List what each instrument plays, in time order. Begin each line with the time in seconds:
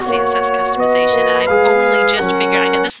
0.00 tuba A#3, trombone F#4, trumpet C#5, horn C#5
0.75 tuba B3, horn B4, trumpet D#5
1.10 tuba A#3
1.46 tuba G#3, trombone G#4, trumpet F5
2.16 tuba F#3, trombone C#4, horn A#4, trumpet F#5